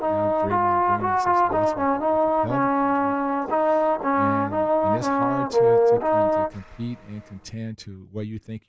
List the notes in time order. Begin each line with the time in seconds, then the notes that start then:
0.00 D#4
0.49 F4
1.00 F#4
1.25 F4
1.52 D#4
1.76 C#4
1.99 D#4
2.48 C#4
3.50 D#4
4.02 C#4
4.50 D#4
5.00 C#4
5.50 A#3
6.01 D#4